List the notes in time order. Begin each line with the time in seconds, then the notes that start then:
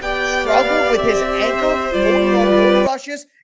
0.00 B3 G4 D5 G5
0.46 F5
0.95 C4 E5
1.42 C5
1.91 G3 F4 D5
2.40 B4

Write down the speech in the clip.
struggled with his anchor, holding on bull rushes,